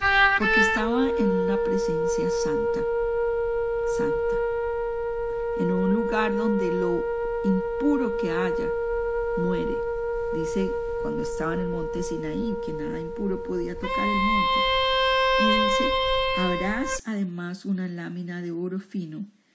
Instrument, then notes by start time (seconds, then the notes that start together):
oboe
0.00 G4
0.41 A4
0.79 A#4
13.83 C5